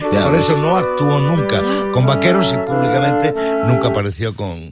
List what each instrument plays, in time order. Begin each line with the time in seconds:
0.00 bassoon D4, clarinet F#4, horn A4, flute D5
0.66 bassoon B3, horn B4
1.33 bassoon G3, clarinet G4
1.99 clarinet C#4, horn A4, flute E5
2.34 bassoon F#3
2.66 bassoon E3, clarinet D4, flute F5
2.99 bassoon D3
3.32 bassoon A3, clarinet C#4, flute E5
3.67 horn G4